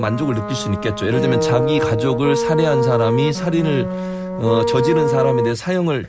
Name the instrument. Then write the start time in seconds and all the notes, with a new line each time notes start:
bassoon
0.00 G#3
1.09 D#3
2.22 A#3
3.33 F#3
4.43 A#3